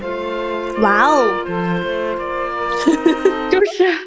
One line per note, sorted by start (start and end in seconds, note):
0.00 0.74 A3
0.00 2.91 F4
0.00 1.08 C5
0.00 0.73 F5
0.74 1.46 A#3
0.74 1.44 D5
1.14 1.46 A#4
1.44 1.82 F3
1.44 1.83 A4
1.44 2.16 C5
1.82 2.17 A3
1.82 2.51 C5
2.17 2.89 A#3
2.17 2.90 D5
2.51 3.23 A#4
2.89 3.61 C4
2.89 3.61 D#4
2.89 3.61 D#5
3.25 3.61 A4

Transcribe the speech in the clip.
哇哦！就是